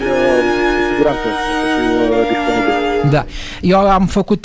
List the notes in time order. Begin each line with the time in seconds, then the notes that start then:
0.00 D4 F4 A#4 G#5
1.06 D#4 F#5
2.11 A#3 D4 F5
2.63 G#4